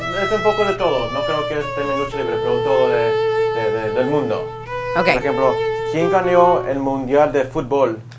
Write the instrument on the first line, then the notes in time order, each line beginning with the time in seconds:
violin
0.00 E5
0.78 D5
1.60 C#5
2.10 A4
4.66 B4
5.20 A4
5.98 G4
6.22 F#4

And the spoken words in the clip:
es un poco de todo. No creo que es de mi lucha libre, pero un todo de, de- de- del mundo. Ok. Por ejemplo, ¿quién ganó el Mundial de Fútbol